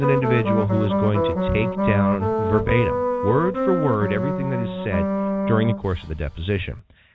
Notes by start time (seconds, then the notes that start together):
0.00 B3
0.21 A3
0.43 G3
0.67 F#3
0.88 G3
1.12 E3
1.34 F#3
1.76 G3
2.19 A3
2.65 B3
3.53 C4
4.00 F#3
4.90 G3